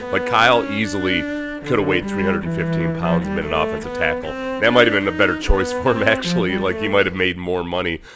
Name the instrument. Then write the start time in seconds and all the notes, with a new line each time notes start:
cello
0.00 B3
0.41 C#4
0.81 D4
1.61 D3
2.01 G3
2.44 E3
3.02 F3
3.23 G3
3.42 A3
3.82 B3
4.25 C4
4.64 D4
5.01 D#4
5.46 B3
5.86 C4
6.24 F3
6.48 G3
6.66 A3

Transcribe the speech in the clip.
Like Kyle easily could have weighed 315 pounds and been an offensive tackle. That might have been a better choice for him, actually. Like he might have made more money